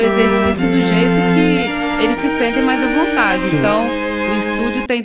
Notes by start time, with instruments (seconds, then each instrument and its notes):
0.00 cello G3, viola A#3, violin G4 E5
0.56 cello F3, viola C4, violin A4 F5
1.63 cello A#3, viola D4, violin A#4
2.16 viola D#4, cello D#4, violin G5
2.73 cello D4
3.26 cello C4, violin C5
3.53 cello A#3
3.79 cello G#3, violin G#5